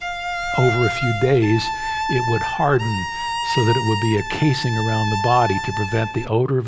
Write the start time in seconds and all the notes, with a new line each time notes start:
0.00 F5
1.41 A5
2.78 A#5
4.17 A5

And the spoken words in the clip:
Over a few days, it would harden so that it would be a casing around the body to prevent the odor of